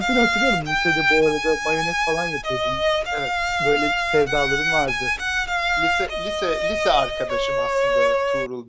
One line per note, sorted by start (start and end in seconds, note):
0.00 0.61 F5
0.66 1.21 G5
1.21 2.43 G#5
2.43 3.04 D#5
3.05 4.26 F5
4.26 4.87 F#5
4.87 5.17 G#5
5.19 5.47 F#5
5.47 6.07 F5
6.09 7.29 D#5
7.29 8.46 C#5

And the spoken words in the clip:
seni hatırlıyorum lisede bu arada mayonez falan yapıyordun. Evet. Böyle sevdaların vardı lise lise lise arkadaşım aslında Tuğrul